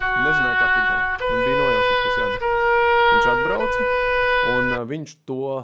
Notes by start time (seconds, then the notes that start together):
0.00 F#4
1.19 B4
2.41 A#4
3.58 B4